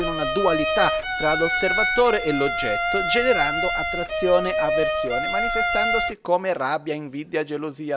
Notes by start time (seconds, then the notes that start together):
0.00 D#5
1.02 F#5
2.04 F5
4.08 D#5
5.09 F5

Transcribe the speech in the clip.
in una dualità fra l'osservatore e l'oggetto, generando attrazione, avversione, manifestandosi come rabbia, invidia, gelosia,